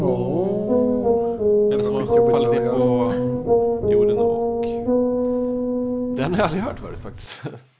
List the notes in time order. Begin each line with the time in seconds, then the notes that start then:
0.00 F#3
0.68 B3
1.03 A#3
1.37 G#3
2.08 A#3
2.75 B3
3.47 A#3
3.82 G#3
4.16 A#3
4.85 B3